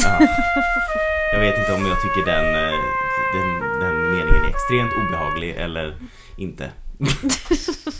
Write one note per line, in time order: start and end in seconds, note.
0.00 0.88 F5
0.88 1.79 D#5
1.79 2.25 C#5
2.25 2.70 D#5
2.71 3.60 C5
3.60 4.51 A#4
4.52 5.43 C#5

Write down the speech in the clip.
Ja. Jag vet inte om jag tycker den, eh, den, den meningen är extremt obehaglig eller inte.